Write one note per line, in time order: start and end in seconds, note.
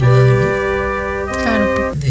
0.00 1.28 G3
0.00 1.93 G4
0.00 1.29 B4
0.00 1.26 D5
1.26 1.92 C4
1.26 1.93 C5
1.26 1.90 D#5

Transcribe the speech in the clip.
la edad de mi hijo. Claro, De